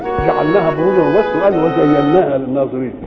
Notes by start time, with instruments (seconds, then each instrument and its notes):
0.00 bassoon A#3, clarinet F#4, oboe C#5, flute F#5
0.40 flute E4
0.76 bassoon B3, oboe B4, flute G#5
1.11 clarinet G#4
1.48 bassoon C4, clarinet A4, oboe D#5, flute F#5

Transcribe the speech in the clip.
جعلناها بروجا وبس وقال وزيناها للناظرين.